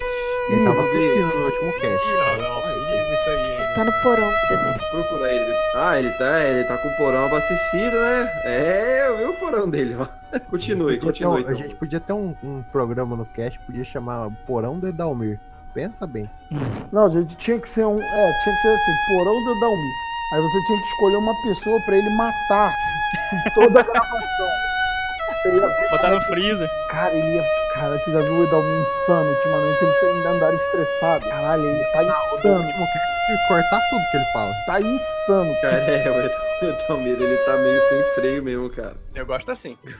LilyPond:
\new Staff \with { instrumentName = "violin" } { \time 4/4 \tempo 4 = 50 b'4. cis''8 dis''4 e''4 | dis''4 e''2. | fis''1~ | fis''2. gis''4 |
ais''2 gis''2 | fis''4 e''4 dis''4. cis''8~ | cis''2 dis''4 f''4~ | f''4 dis''2 cis''4 | }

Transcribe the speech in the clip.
Ele Ih, tava tossindo no último cast. Ih, ó, isso aí. ele tá no porão, cuida dele. Procura ele. Ah, ele tá, ele tá com o porão abastecido, né? É, eu vi o porão dele, ó. Continue, ter um- continue. a então. gente podia ter um, um programa no cast, podia chamar Porão de Dalmir. Pensa bem. Não, gente, tinha que ser um. É, tinha que ser assim, porão do Dalmi. Aí você tinha que escolher uma pessoa pra ele matar toda a gravação. Você ia ver. Botar no freezer. Cara, ele ia. Cara, você já viu o Edalmi insano ultimamente? Ele tem andado estressado. Caralho, ele tá Ah, o insano. último cast que cortar tudo que ele fala. Tá insano. Cara, é, o o Edalmir, ele tá meio sem freio mesmo, cara. Eu gosto assim.